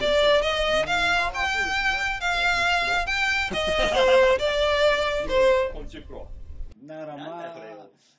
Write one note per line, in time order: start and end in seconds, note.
0.00 0.42 D5
0.42 0.86 D#5
0.86 1.30 F5
1.34 2.20 G5
2.20 3.06 F5
3.06 3.50 G5
3.53 3.94 D#5
3.94 4.38 C5
4.38 5.27 D5
5.28 5.72 C5